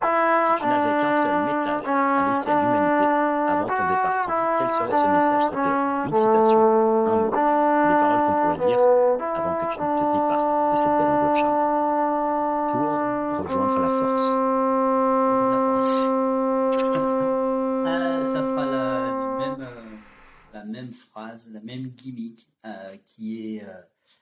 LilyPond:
\new Staff \with { instrumentName = "trombone" } { \time 4/4 \tempo 4 = 98 e'4 d'2 cis'4 | d'2 fis'4 e'4 | d'4 cis'4 a2 | d'2 b4 e'4 |
d'1~ | d'2 c'2~ | c'1~ | c'1 | }